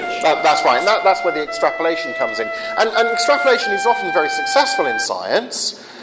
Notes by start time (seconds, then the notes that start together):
0.00 F5
1.46 E5
2.92 F5
3.61 G5